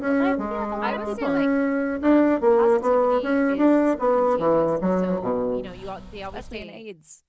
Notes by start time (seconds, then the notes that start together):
0.00 C#4
0.37 G#3
1.20 C#4
2.01 D4
2.40 A#3
2.81 B3
3.22 C#4
3.57 D4
3.99 B3
4.38 E3
4.81 F#3
5.21 B2